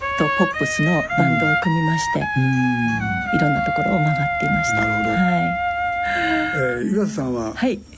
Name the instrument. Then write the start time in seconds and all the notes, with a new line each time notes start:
trumpet
0.00 C#5
0.53 D#5
1.08 F5
1.62 A#5
2.20 G#5
3.00 F#5
3.27 F5